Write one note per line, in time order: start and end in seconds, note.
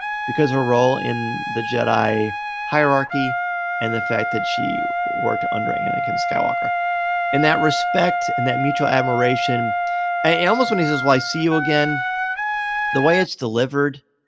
0.00 3.09 G#5
3.09 11.47 F5
11.50 12.36 F#5
12.36 13.24 G#5